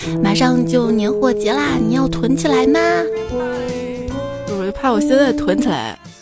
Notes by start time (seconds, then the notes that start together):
0.02 E3
0.82 G#3
1.65 E3
2.46 A3
3.30 B3
4.11 C#4
4.92 D4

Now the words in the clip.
马上就年货节啦，你要囤起来吗？我就怕我现在囤起来，